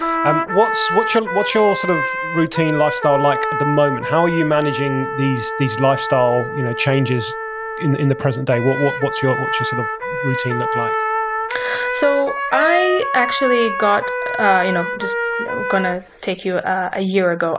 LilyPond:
\new Staff \with { instrumentName = "trumpet" } { \time 4/4 \tempo 4 = 120 e'4 a'4. b'8 c''4~ | c''4 b'4 a'2 | b'4 a'2.~ | a'1~ |
a'4 b'4 a'2 | b'4 a'2 b'4~ | b'8 cis''8 dis''4 cis''2 | b'2 ais'4 b'4 | }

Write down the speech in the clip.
Um, what's what's your what's your sort of routine lifestyle like at the moment? How are you managing these these lifestyle you know changes in in the present day? What what what's your what's your sort of routine look like? So I actually got, uh, you know, just you know, gonna take you uh, a year ago.